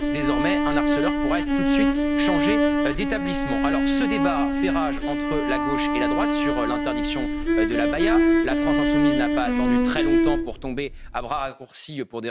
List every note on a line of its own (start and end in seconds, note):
0.00 1.47 D4
1.47 1.95 C#4
1.95 2.95 D4
2.98 4.98 C#4
5.01 7.46 D4
7.46 7.71 E4
7.71 7.96 D4
7.97 8.47 E4
8.48 9.45 D4
9.45 9.95 B3
9.96 10.46 E4